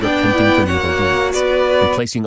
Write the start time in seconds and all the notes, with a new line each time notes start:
0.00 B3 D4 D5 G5
0.33 E4
0.65 A#3 F#4 C#5 F#5
1.33 B3 B4 D5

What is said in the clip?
repenting from evil deeds and placing